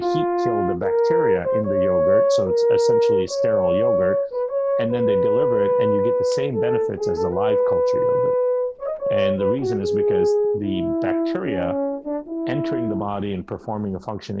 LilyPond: \new Staff \with { instrumentName = "horn" } { \time 4/4 \tempo 4 = 147 f'2 ais'4. c''8 | cis''2 ais'2 | cis''2~ cis''8 b'8 cis''4 | b'1 |
a'4 gis'8 a'8 b'2~ | b'4. cis''16 dis''16 cis''4 b'8 fis'8 | gis'2 e'2 | cis'4. d'8 e'2 | }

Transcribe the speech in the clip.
heat kill the bacteria in the yogurt. So it's essentially a sterile yogurt. And then they deliver it, and you get the same benefits as the live culture yogurt. And the reason is because the bacteria entering the body and performing a function